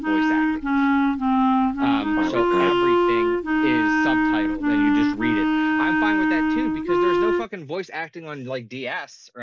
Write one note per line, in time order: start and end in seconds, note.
0.00 0.57 D#4
0.62 1.17 C#4
1.17 1.74 C4
1.74 2.01 C#4
2.01 2.29 D#4
2.32 3.43 F4
3.43 4.57 D#4
4.58 5.15 D4
5.17 6.84 D#4
6.84 7.42 F4